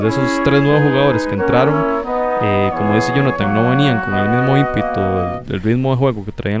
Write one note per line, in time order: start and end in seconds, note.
0.00 0.65 C#4
0.00 0.67 E4
0.00 1.37 G#4
0.00 0.67 C#5
0.65 1.33 G#3
0.65 1.34 D#4
0.65 1.37 B4
1.37 2.04 A#3
1.37 2.01 C#4
1.37 1.70 F#4
1.37 2.04 C#5
1.70 2.03 E4
2.01 3.36 B3
2.01 2.71 B3
2.01 2.70 D#4
2.01 2.70 D#5
2.70 3.38 E3
2.70 3.39 G#4
2.70 4.05 C#5
3.38 4.05 F#3
3.38 4.03 A#3
3.38 5.41 F#4
4.03 5.42 B2
4.03 4.71 B3
4.03 5.44 D#5
4.74 5.41 A#3